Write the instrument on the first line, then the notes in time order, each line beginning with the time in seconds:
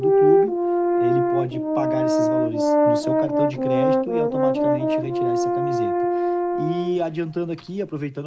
horn
0.00 G4
0.47 F4
1.51 D#4
2.52 D4
3.01 D#4
3.27 D4
3.56 C4
4.06 A#3
4.29 C4
4.54 D4
4.78 D#4
5.01 F4